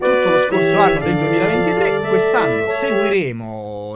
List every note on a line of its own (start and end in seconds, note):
0.00 0.50 B3
0.00 0.50 F#4
0.00 0.51 B4
0.00 0.51 D5
0.50 1.01 E3
0.50 1.00 G4
0.50 1.00 C#5
0.50 1.01 E5
1.00 1.25 D3
1.00 2.38 A4
1.00 2.64 D5
1.00 2.02 F5
1.25 1.50 E3
1.53 1.77 F3
1.77 2.01 G3
2.01 3.14 A3
2.01 3.14 E5
2.38 2.63 E4
2.65 2.90 A4
2.65 3.14 C#5
2.90 3.14 G4